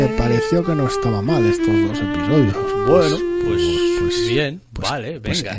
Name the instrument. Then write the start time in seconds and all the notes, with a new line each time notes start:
viola
0.00 A4
0.63 G4
1.27 F4
1.58 E4
1.90 D4
2.54 G4
3.15 F4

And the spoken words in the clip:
me pareció que no estaba mal estos dos episodios. Bueno, pues, bien, vale, pues, venga.